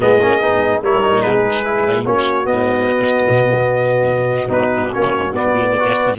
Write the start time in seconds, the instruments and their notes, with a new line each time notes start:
0.00 tuba G#3, trombone B3, horn G#4, trumpet D#5
0.21 tuba A#3, trombone C#4
0.41 tuba B3, trombone D#4
0.82 tuba G3, trombone E4, horn A#4, trumpet C#5
1.02 trombone D#4
1.21 tuba G#3, horn G#4, trumpet B4
1.63 trombone E4
2.05 tuba A#3, trombone C#4, horn F#4, trumpet C#5
2.44 trombone B3, tuba B3, trumpet D#5
3.28 tuba B2
4.48 tuba B3, trombone D#4, trumpet B4
4.92 tuba A#3, trombone C#4, trumpet C#5
5.33 tuba B3, trombone B3, trumpet D5
5.77 trombone F#4, horn B4